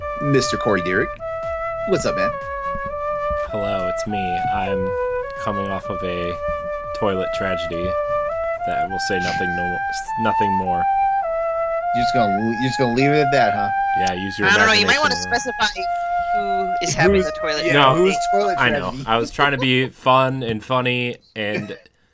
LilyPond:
\new Staff \with { instrumentName = "flute" } { \time 4/4 \tempo 4 = 103 d''2 e''4. d''8 | cis''4 d''4 e''4 fis''4 | b'4 cis''4 d''2~ | d''16 e''4 d''4 e''8 f''8 g''8.~ |
g''4~ g''16 a''4 g''4 e''8.~ | e''16 f''4 gis''4 f''4 g''8.~ | g''16 gis''2~ gis''8. f''4~ | f''4 dis''2 f''4 | }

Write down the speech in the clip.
Mr. Corey Derrick. What's up, man? Hello, it's me. I'm coming off of a toilet tragedy that will say nothing no nothing more. You're just gonna you're just gonna leave it at that, huh? Yeah, use your I don't know. You might want to specify who is having Who's- the toilet. Yeah, No. who's toilet I know. I was trying to be fun and funny and